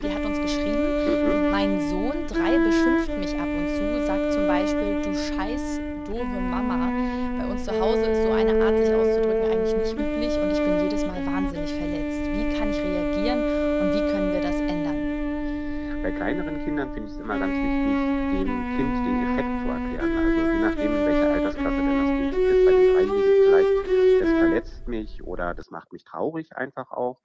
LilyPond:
\new Staff \with { instrumentName = "viola" } { \time 4/4 \tempo 4 = 78 d'2. e'4 | d'1 | b2 a2~ | a4 d'4. cis'8 d'4~ |
d'1~ | d'2~ d'8 cis'4. | b2 e'4 d'4 | cis'4 fis'4 g'4 fis'8 e'8 | }